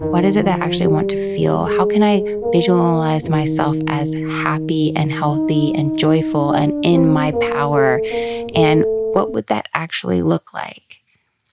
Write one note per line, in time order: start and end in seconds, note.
0.00 0.41 D#3
0.41 0.81 F3
0.81 1.62 G3
1.63 2.41 G#3
2.41 3.22 A#3
3.24 5.27 D#3
5.27 6.48 D#4
6.48 6.88 D4
6.91 7.32 C4
7.32 7.72 A#3
7.72 8.10 A3
8.10 8.51 A#3
8.54 9.34 A3